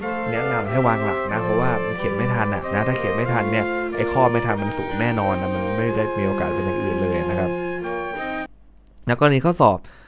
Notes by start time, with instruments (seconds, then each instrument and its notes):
0.00 double bass A3, viola A4, saxophone C5, trumpet F5
0.32 double bass B3, saxophone D5
0.63 double bass C4, viola G4, saxophone E5, trumpet E5
0.97 saxophone C5
1.28 double bass F3, viola A4, trumpet D5
1.95 double bass G3, viola G4, saxophone B4
2.60 double bass C4, saxophone C5, trumpet D#5
2.95 double bass A#3
3.25 double bass A3, viola F4, trumpet F5
3.91 double bass A#3, saxophone A#4, trumpet D5
4.55 double bass D#4, viola D#4, trumpet G5
4.89 double bass D4
5.21 double bass C4, saxophone C5
5.54 double bass A#3
5.85 double bass G#3, viola F4, trumpet G#5
6.19 double bass G3
6.55 double bass G#3
6.84 double bass G3
7.16 double bass F3
7.81 double bass A#3, saxophone C#5, trumpet G5
8.15 double bass C4, viola D#4, saxophone D#5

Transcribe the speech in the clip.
แนะนำให้วางหลักนะ เพราะว่ามันเขียนไม่ทันอะนะถ้าเขียนไม่ทันเนี่ยไอ้ข้อไม่ทันมันสูญแน่นอนนะมันไม่ได้มีโอกาสเป็นอย่างอื่นเลยนะครับแล้วก็นี้ข้อสอบ